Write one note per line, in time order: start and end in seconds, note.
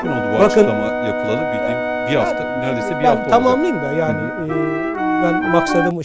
0.00 4.44 B3
0.00 4.48 D#4
0.00 5.91 B4
0.00 4.48 F#5
4.48 4.95 E4
4.48 4.94 G4
4.48 4.96 E5
4.94 5.43 D#4
4.94 5.42 F#4
4.94 5.41 F#5
5.41 5.65 E4
5.41 5.68 E4
5.41 5.89 G5
5.65 5.89 D4
5.65 5.91 F#4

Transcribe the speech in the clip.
gün oldu bu Bakın- açıklama yapılalı? Bildiğim bir hafta Yani neredeyse bir ben hafta olacak. tamamlayayım da yani e, ben maksadımı